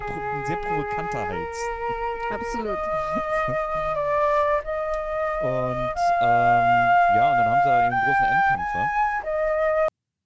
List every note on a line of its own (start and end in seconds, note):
0.00 1.31 G#4
1.31 2.63 A#4
2.64 3.95 D#5
3.95 4.61 D5
4.63 5.94 D#5
5.94 7.89 F5
7.89 8.55 G5
8.56 9.22 G#5
9.23 9.88 D#5